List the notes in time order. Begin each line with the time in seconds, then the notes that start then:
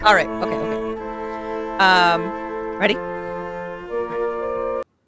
0.00 A2 A3 E4 C#5
0.94 A3 E4 A4 C5
2.89 F3 F4
3.87 A#3 A#4 D5
4.39 C5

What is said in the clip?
All right. Okay. Okay. Um, ready? All right.